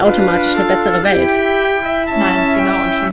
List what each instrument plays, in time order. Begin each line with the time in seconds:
0.00 double bass D4, horn F4, trumpet B4, oboe F5
0.56 trumpet A4
1.04 horn E4, double bass E4, trumpet G4, oboe G5
1.84 trumpet E5
2.06 double bass C#4, oboe A5
2.57 oboe G5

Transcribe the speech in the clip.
automatisch eine bessere Welt. Nein, genau. Und schon